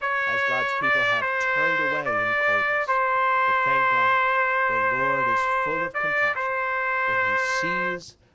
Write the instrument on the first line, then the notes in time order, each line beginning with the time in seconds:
trumpet
0.01 C#5
0.82 D5
1.21 C5
2.05 D5
2.87 C5
5.93 D5
6.35 C5